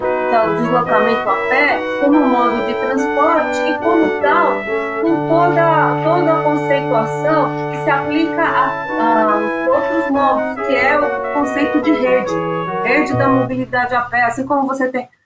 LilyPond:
<<
  \new Staff \with { instrumentName = "trumpet" } { \time 4/4 \tempo 4 = 142 b'4. cis''8 dis''4 e''4 | fis''4 g''2 fis''4 | g''4 fis''4 e''2 | fis''1~ |
fis''1 | a''2 gis''4 a''4 | gis''8 fis''8 e''4 fis''8 e''8 dis''4 | e''8 dis''8 cis''2 dis''4 | }
  \new Staff \with { instrumentName = "horn" } { \time 4/4 fis'4 gis'8 ais'8 b'4 ais'4 | b'2 a'2 | b'4 fis'4 b'4 a'4~ | a'1~ |
a'1~ | a'4 b'2 cis''4 | dis''4 cis''2 b'4~ | b'2 ais'4 b'4 | }
  \new Staff \with { instrumentName = "trombone" } { \time 4/4 dis'4 e'4 fis'4 e'4 | fis'4 e'2 d'4~ | d'2. cis'4 | d'1~ |
d'1 | e'4 fis'4 e'2 | dis'4 gis'4 fis'2 | e'8 fis'8 gis'4 fis'2 | }
  \new Staff \with { instrumentName = "tuba" } { \time 4/4 b4 e4 b4 cis'4 | dis'4 e'4 cis'4 d'4 | b4 a4 g4 a4 | d1~ |
d2. d'4 | cis'4 dis'4 e'4 cis'4 | c'4 cis'8 b8 ais4 b8 ais8 | gis8 fis8 e4 fis4 b,4 | }
>>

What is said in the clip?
do deslocamento a pé como modo de transporte e, como tal, com toda, toda a conceituação que se aplica aos outros modos, que é o conceito de rede, rede da mobilidade a pé, assim como você tem